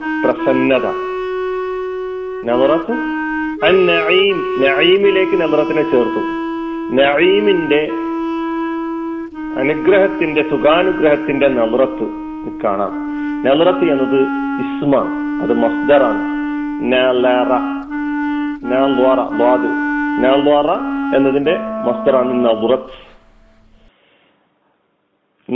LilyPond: \new Staff \with { instrumentName = "clarinet" } { \time 4/4 \tempo 4 = 84 dis'8 e'8 fis'2~ fis'8 e'8 | dis'4 gis'4 fis'4 e'4~ | e'2 dis'4 e'4~ | e'4 dis'2.~ |
dis'2 d'4 cis'4~ | cis'4 d'2. | cis'4 d'4 cis'4 d'4~ | d'4 cis'4 a2 | }